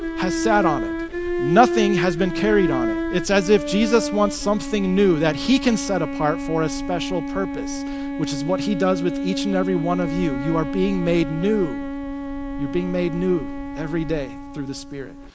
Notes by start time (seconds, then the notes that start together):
0.00 E4
1.11 F4
2.17 E4
3.29 D4
4.38 C#4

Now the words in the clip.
has sat on it. Nothing has been carried on it. It's as if Jesus wants something new that he can set apart for a special purpose which is what he does with each and every one of you. You are being made new. You're being made new every day through the Spirit